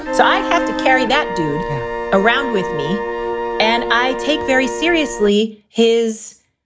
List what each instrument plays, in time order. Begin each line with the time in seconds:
0.00 bassoon C4, cello D#4, violin C5, trumpet A5
1.09 bassoon A#3, cello F4, violin D5, trumpet A#5